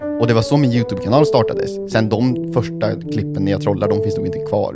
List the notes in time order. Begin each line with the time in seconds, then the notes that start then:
0.00 D4
0.36 C#4
0.75 B3
1.14 A3
1.52 G3
1.90 F#3
2.28 E3
3.03 D3
3.83 A3